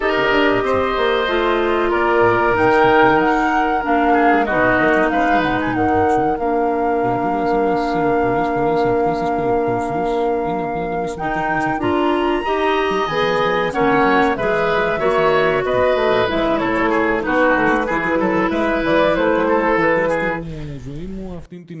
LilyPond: <<
  \new Staff \with { instrumentName = "flute" } { \time 4/4 \tempo 4 = 94 dis''2. d''4 | g''4 fis''4 f''4 dis''4 | f''8 fis''16 gis''16 fis''4 f''2~ | f''1~ |
f''4. g''4 ais''4.~ | ais''8 gis''4 fis''4 e''4.~ | e''8 dis''4 e''8 cis''4 b'4~ | b'4 e''8 d''8 c''4 b'4 | }
  \new Staff \with { instrumentName = "oboe" } { \time 4/4 ais'4 c''2 ais'4~ | ais'2~ ais'8 gis'8 fis'4 | b'4 ais'2.~ | ais'1~ |
ais'2.~ ais'8 dis''8~ | dis''4. cis''4 b'4 cis''8~ | cis''8 b'4. a'8 gis'8 fis'4 | gis'8 a'8 b'4. a'4 gis'8 | }
  \new Staff \with { instrumentName = "clarinet" } { \time 4/4 g'2 f'2 | dis'2 d'4 dis'4~ | dis'2 d'2~ | d'1~ |
d'4. dis'4 f'4 g'8~ | g'8 gis'4 cis'4 gis'4 fis'8~ | fis'4. e'4. dis'4 | e'1 | }
  \new Staff \with { instrumentName = "bassoon" } { \time 4/4 dis'8 d'8 c'8 ais8 a4 ais4 | dis2 ais4 b8 ais8 | gis4 dis4 ais2~ | ais1~ |
ais4. dis'4 d'4 dis'8~ | dis'8 b4 ais4 gis4 ais8~ | ais8 b8 a8 gis8 a4 b8 a8 | e8 fis8 gis8 e8 a4 e4 | }
>>